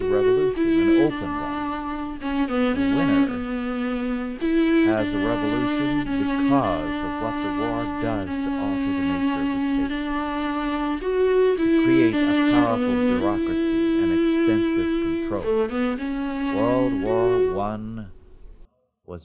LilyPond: \new Staff \with { instrumentName = "viola" } { \time 4/4 \tempo 4 = 109 fis'4 e'4 d'2 | cis'8 b8 cis'4 b2 | e'4 d'2 cis'4 | d'2. cis'4~ |
cis'2 d'2 | fis'4 e'4 d'4 b4 | e'1 | a8 b8 cis'2 fis'4 | }